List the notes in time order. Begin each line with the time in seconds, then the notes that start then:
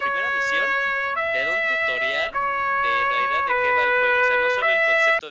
0.00 C#5
1.15 E5
2.33 C#5
3.48 B4
4.61 E5